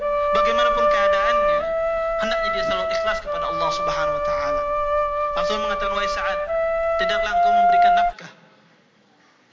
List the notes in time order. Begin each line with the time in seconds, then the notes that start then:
0.00 D5
1.59 E5
3.25 D5
6.46 E5
7.29 F5